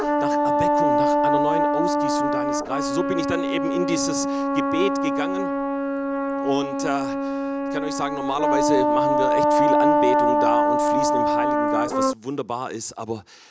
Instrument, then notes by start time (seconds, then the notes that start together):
trombone
0.00 D4
2.65 C#4
8.37 D4
11.91 C4